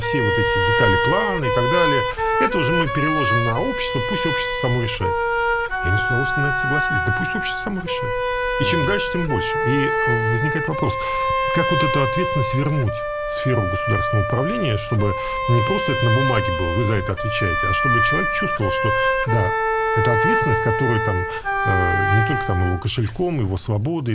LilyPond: \new Staff \with { instrumentName = "oboe" } { \time 4/4 \tempo 4 = 84 ais'2 b'4 a'8 b'8 | cis''4 b'2 ais'4 | fis'2. b'4~ | b'4 a'2 c''4~ |
c''2 d''2~ | d''4 c''2. | d''2 c''4 a'4~ | a'2 g'2 | }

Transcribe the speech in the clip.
все вот эти детали плана и так далее. Это уже мы переложим на общество, пусть общество само решает. И они с удовольствием на это согласились. Да пусть общество само решает. И чем дальше, тем больше. И возникает вопрос, как вот эту ответственность вернуть? сферу государственного управления, чтобы не просто это на бумаге было, вы за это отвечаете, а чтобы человек чувствовал, что да, это ответственность, которая там э, не только там его кошельком, его свободой